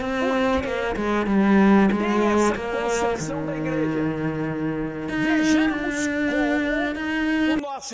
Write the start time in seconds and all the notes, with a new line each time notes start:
0.00 C4
0.64 A#3
0.96 G#3
1.26 G3
1.91 G#3
2.55 A#3
3.19 D#3
5.08 D#4
5.69 D4
6.95 D#4